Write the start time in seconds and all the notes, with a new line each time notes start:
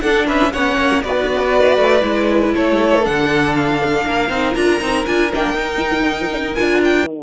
0.00 D4 A4 F#5
0.26 C#4 B4 E5
0.52 B3 C#4 C#5 F#5
0.77 A#3
1.02 B3 F#4 B4 D5
1.76 A3
2.00 G#3 E4
2.54 A3 A4 C#5
3.03 D3 D4 F#5
3.55 F5
4.05 A#3 A#4
4.29 C4 D#4
4.54 D4 F4 A#5
4.80 C4 D#4
5.06 D4 F4 G#5
5.32 A#3 D4 G5
5.53 D#4
6.55 D4 F4 G#5
6.84 G5